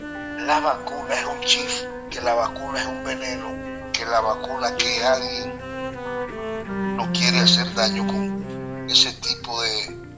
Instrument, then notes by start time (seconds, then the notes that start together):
cello
0.00 D4
0.69 B3
2.13 C4
4.20 B3
5.60 C4
5.93 B3
6.30 A3
6.65 G3
7.00 F3
7.71 G3
8.41 C3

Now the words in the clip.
la vacuna es un chif, que la vacuna es un veneno, que la vacuna que alguien no quiere hacer daño con ese tipo de